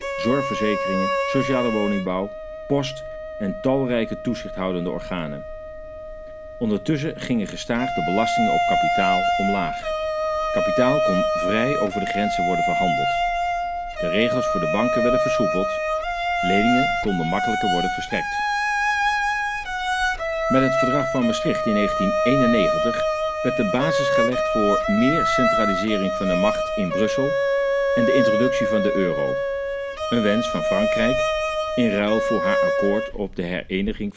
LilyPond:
\new Staff \with { instrumentName = "violin" } { \time 4/4 \tempo 4 = 58 cis''2 dis''2~ | dis''2.~ dis''8 f''8~ | f''4. dis''2 f''8~ | f''4. dis''2 f''8~ |
f''8 fis''4 gis''4. fis''8 e''8~ | e''8 dis''2~ dis''8 cis''8 dis''8 | e''4 dis''4 cis''2~ | cis''4 dis''2 cis''4 | }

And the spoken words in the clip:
zorgverzekeringen, sociale woningbouw, post en talrijke toezichthoudende organen. Ondertussen gingen gestaag de belastingen op kapitaal omlaag. Kapitaal kon vrij over de grenzen worden verhandeld. De regels voor de banken werden versoepeld. Leningen konden makkelijker worden verstrekt. Met het verdrag van Maastricht in 1991 werd de basis gelegd voor meer centralisering van de macht in Brussel en de introductie van de euro. Een wens van Frankrijk in ruil voor haar akkoord op de hereniging